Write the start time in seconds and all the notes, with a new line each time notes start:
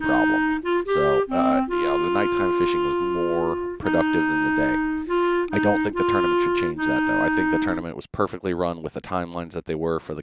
0.00 D#4
0.62 F4
0.85 G4
1.27 C4
1.67 F4
3.82 D#4
5.06 F4
5.48 D#4
5.93 F4
6.74 D#4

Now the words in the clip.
problem. So, uh, you know, the nighttime fishing was more productive than the day. I don't think the tournament should change that, though. I think the tournament was perfectly run with the timelines that they were for the